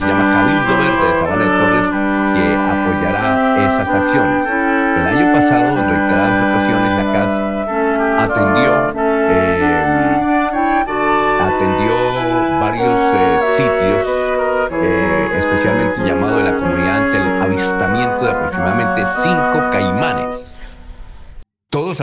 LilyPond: <<
  \new Staff \with { instrumentName = "flute" } { \time 4/4 \tempo 4 = 94 b'4 c''4 d''4 b'4~ | b'4 e''4 g''2 | fis''4 g''2 e''4~ | e''4 d''4 e''4 fis''4~ |
fis''8 g''8 a''2 gis''4 | fis''4 e''4 dis''4 cis''4 | b'4 gis'4 cis''4 ais'4 | b'4 cis''4 dis''2 | }
  \new Staff \with { instrumentName = "oboe" } { \time 4/4 g'2 a'4 g'4~ | g'2. a'4~ | a'4 b'2. | a'8 g'8 f'4 a'2 |
d''8 cis''8 d''4 b'2 | cis''2 b'8 ais'8 gis'4~ | gis'4. fis'8 gis'4. fis'8~ | fis'8 f'8 fis'2. | }
  \new Staff \with { instrumentName = "clarinet" } { \time 4/4 d'4 e'4 d'2~ | d'4 c'4 d'4 e'4 | d'1 | cis'4 a4 cis'4 d'8 cis'8 |
d'8 e'8 fis'2 e'4 | cis'4 fis'2 e'4 | dis'4 cis'2. | b4 ais4 b2 | }
  \new Staff \with { instrumentName = "bassoon" } { \time 4/4 g4 fis8 e8 fis4 g4~ | g4 c'4 b4 cis'4 | d'4 g2. | a4 d4 a4 d'4~ |
d'4 d4 dis'4 e'4 | ais2 b4 e8 fis8 | gis8 fis8 f8 dis8 f8 cis8 fis4 | gis4 fis4 b2 | }
>>